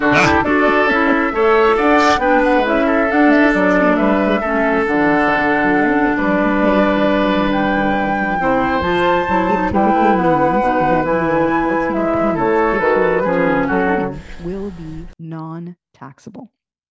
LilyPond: <<
  \new Staff \with { instrumentName = "flute" } { \time 4/4 \tempo 4 = 136 a'4 d''4 e''2 | fis''4 g''8 fis''8 e''4 fis''8 e''8 | d''4 e''2 fis''4~ | fis''2 d''2~ |
d''4 g''2. | a''2 g''4 fis''4~ | fis''4 gis''2 e''4 | cis''4 b'2 a'4 | }
  \new Staff \with { instrumentName = "oboe" } { \time 4/4 fis'8 g'8 a'2 cis''4 | d''4 b'4. a'4.~ | a'4 b'4 a'2~ | a'2 b'2~ |
b'2. c''4~ | c''2 b'2~ | b'1 | a'2 gis'4 fis'4 | }
  \new Staff \with { instrumentName = "clarinet" } { \time 4/4 d'8 e'8 fis'4 e'4 a'4~ | a'4 d'4 e'4 d'4~ | d'2 cis'4 d'4~ | d'1~ |
d'2. e'4 | f'4 e'8 dis'8 e'2 | dis'4 e'2.~ | e'4 fis'4 cis'2 | }
  \new Staff \with { instrumentName = "bassoon" } { \time 4/4 d4 d'4 cis'4 a4 | d'4 b4 cis'4 d'4 | fis4 g4 a4 d4~ | d2 g2~ |
g2. c'4 | f4 fis4 g8 a8 b4 | b,4 e2 gis4 | a4 dis4 f4 fis4 | }
>>